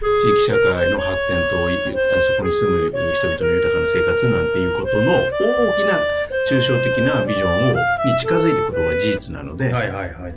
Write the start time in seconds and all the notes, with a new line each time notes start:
0.01 G#4
0.50 A#4
0.75 C5
0.97 C#5
1.94 C5
2.41 G#4
2.92 C#5
3.40 A#4
4.83 C5
5.31 D5
6.30 C5
7.26 D5
7.74 F5
7.97 E5
8.23 A4
8.72 B4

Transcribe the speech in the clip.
地域社会の発展とあそこに住む人々の豊かな生活なんていうことの大きな抽象的なビジョンをに近づいていくことは事実なので、はいはいはい。